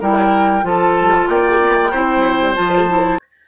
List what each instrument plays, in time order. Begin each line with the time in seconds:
0.00 bassoon G3, clarinet E4, oboe A#4, flute G5
0.62 bassoon F3, clarinet F4, oboe A4, flute A5
1.28 bassoon A#3, oboe D5, flute G5
1.91 bassoon C4, clarinet E4, oboe C5
2.54 bassoon F3, clarinet F4, flute A5
2.88 clarinet E4